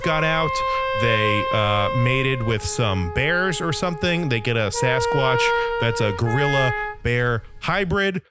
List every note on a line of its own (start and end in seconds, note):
0.00 2.56 C5
2.56 4.73 G#4
4.73 6.20 A#4
6.25 6.98 G#4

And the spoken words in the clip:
got out. They uh, mated with some bears or something. They get a Sasquatch that's a gorilla bear hybrid